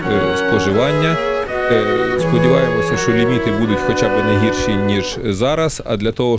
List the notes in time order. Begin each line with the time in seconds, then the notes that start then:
0.00 F#3 C#4 A#4 F#5
0.71 G#3 G#4 B4 E5
1.09 A#3 C#5
1.45 B3 F#4 D#5
1.85 B4
2.18 E3 G#4 C#5
2.91 F#3 F#4 A#4
3.26 E4
3.62 B3 D4 F#4 B4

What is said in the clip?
е, споживання. Е, Сподіваємося, що ліміти будуть хоча б не гірші, ніж зараз. А для того,